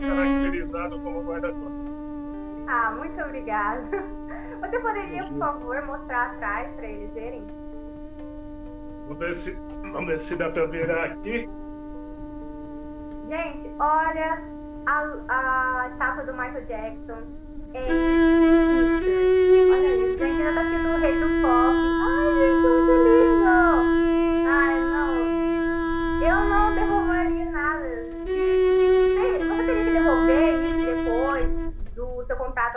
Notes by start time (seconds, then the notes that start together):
0.00 C#4
0.56 D4
17.88 E4
19.01 F#4
20.18 E4
28.26 F#4
29.39 E4